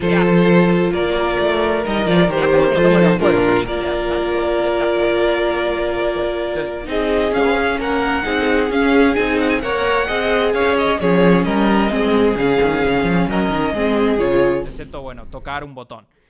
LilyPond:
<<
  \new Staff \with { instrumentName = "violin" } { \time 4/4 \tempo 4 = 131 c''2 d''2 | dis''8 d''8 c''2 ais'4 | d''1~ | d''2. dis''4 |
f''4 fis''2 f''4 | gis''8 fis''16 gis''16 fis''2 f''8 dis''8 | cis''4 dis''2 f''4~ | f''4 dis''2 cis''4 | }
  \new Staff \with { instrumentName = "violin" } { \time 4/4 a'2 ais'2~ | ais'2 a'4 f'4 | ais'1~ | ais'2. gis'4~ |
gis'4 ais'4 gis'2~ | gis'4 cis''4 dis''4 cis''4 | gis'4 ais'4 gis'2~ | gis'4 ais'4 gis'2 | }
  \new Staff \with { instrumentName = "viola" } { \time 4/4 f'1 | dis'8 f'8 g'4 f'8 dis'8 d'4 | f'1~ | f'2. dis'4 |
cis'2 dis'4 cis'4 | dis'4 ais'4 gis'2 | cis'2 c'4 cis'4~ | cis'2 c'4 f'4 | }
  \new Staff \with { instrumentName = "cello" } { \time 4/4 f2 ais4 a4 | g8 f8 dis4 f4 ais,4 | ais1~ | ais2. c'4 |
cis'4 ais4 c'4 cis'4 | c'4 ais4 c'4 cis'4 | f4 g4 gis4 cis8 dis8 | cis8 f8 fis8 dis8 gis4 cis4 | }
>>